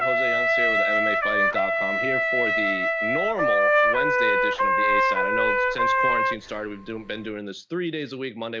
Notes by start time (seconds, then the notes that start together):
0.00 E5
1.21 D5
1.54 E5
3.37 D5
3.93 B4
4.58 C5
5.15 B4
5.77 C5